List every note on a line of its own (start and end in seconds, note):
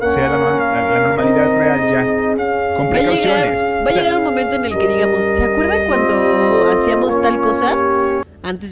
0.00 1.18 A#3
0.00 1.19 C#4
0.00 1.76 A#4
0.00 0.59 F#5
0.59 1.17 F5
1.17 2.36 C4
1.17 2.37 D#4
1.17 2.35 D#5
1.78 4.72 G#4
2.36 4.72 C#4
2.36 5.88 C#4
2.36 4.70 F5
4.70 6.48 G3
4.70 5.88 A#4
4.70 7.06 D#5
5.88 7.06 C4
5.88 7.65 F4
6.48 7.06 A3
7.06 8.23 A#3
7.06 8.23 C#4
7.06 8.23 C#5
7.65 8.23 G4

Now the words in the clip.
sea la, nueva- la- la normalidad real ya. Con Va a llegar, precauciones. va a O sea, llegar un momento en el que digamos, ¿se acuerdan cuando hacíamos tal cosa? Antes